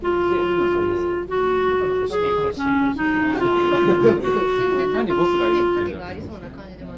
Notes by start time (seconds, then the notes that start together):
0.02 F4
1.28 F#4
2.09 G#4
2.56 C#4
2.95 D#4
3.37 F4
4.21 F#4
5.06 F4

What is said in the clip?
そういうのはないですか、ただの古式ゆかし犯罪者全然単にボスがいるっていう影がありそうな感じでは。